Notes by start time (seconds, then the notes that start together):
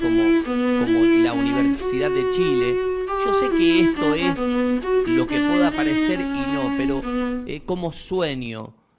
0.00 E4
0.45 B3
0.86 E4
1.31 C#4
1.80 F#4
3.07 G4
3.51 E4
3.96 D4
4.18 C#4
4.36 B3
4.83 F#4
5.06 E4
5.28 D4
5.72 D#4
6.13 C#4
7.03 B3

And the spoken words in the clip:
como, como la Universidad de Chile. Yo sé que esto es lo que pueda parecer y no, pero eh, como sueño,